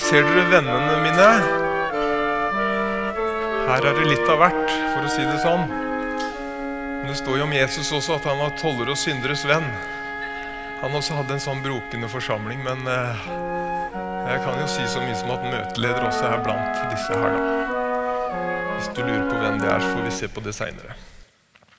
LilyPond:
<<
  \new Staff \with { instrumentName = "flute" } { \time 4/4 \tempo 4 = 95 d''4 f''4 g''4 f''4 | e''2 d''4 g''4 | fis''4 gis''4 f''2~ | f''1~ |
f''1~ | f''4 gis''4 fis''2~ | fis''4 dis''4 e''2 | dis''4 cis''4 b'4 ais'4 | }
  \new Staff \with { instrumentName = "oboe" } { \time 4/4 a'4 d''4. cis''8 d''4~ | d''4 cis''4 d''4 ais'4~ | ais'4 gis'2.~ | gis'1~ |
gis'1~ | gis'2 ais'2~ | ais'4 fis'4 gis'4 fis'4~ | fis'4 gis'4 fis'8 f'8 fis'4 | }
  \new Staff \with { instrumentName = "clarinet" } { \time 4/4 f'4 a'4 g'4 a'4 | ais'4 a'8 g'8 f'4 dis'4~ | dis'2 cis'2~ | cis'1~ |
cis'1~ | cis'1~ | cis'4 b2 cis'4 | b4. gis8 cis'2 | }
  \new Staff \with { instrumentName = "bassoon" } { \time 4/4 d'4 d4 e4 d4 | g4 a4 ais4 dis4 | dis'4 c'4 cis'2 | cis1~ |
cis1~ | cis4 f4 fis2~ | fis4 b8 a8 gis4 ais4 | b4 f4 cis4 fis4 | }
>>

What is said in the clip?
ser dere vennene mine. Her er det litt av hvert, for å si det sånn. Men det står jo om Jesus også at han var toller og synderes venn. Han også hadde en sånn brokende forsamling, men eh, jeg kan jo si så mye som at møteleder også er blant disse her, da. Hvis du lurer på hvem det er, så får vi se på det seinere.